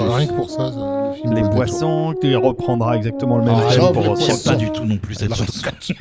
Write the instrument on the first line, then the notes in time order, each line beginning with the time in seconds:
horn
0.00 F#4
0.24 F4
0.48 D#4
0.69 C#4
1.15 D#4
1.62 F4
2.10 F#4
2.58 F4
2.81 D#4
3.06 C#4
3.52 G#4
3.74 F#4
3.95 F4
4.44 D#4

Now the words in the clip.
rien que pour ça, le film les le poissons, tu reprendras exactement le même Ah, thème pour pas du tout non plus cette chanson.